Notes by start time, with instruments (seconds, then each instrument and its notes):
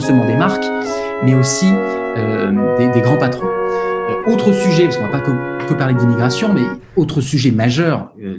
0.00 tuba C4, trombone D#4, horn G#4, trumpet G#5
0.44 trumpet F#5
0.84 tuba C#4, trombone E4, trumpet E5
1.29 trombone C#4
1.68 tuba A#3, horn F#4
2.53 trombone B3, tuba B3, trumpet D#5
3.38 tuba F#3, trombone A#3, trumpet C#5
4.23 tuba G#3, trombone B3, trumpet B4
5.07 tuba C#3, trombone C#4, horn F4
5.91 tuba F#3, horn F#4, trumpet A#4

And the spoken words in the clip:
seulement des marques, mais aussi euh, des grands patrons. Euh, autre sujet, parce qu'on va pas que, parler d'immigration, mais autre sujet majeur, euh,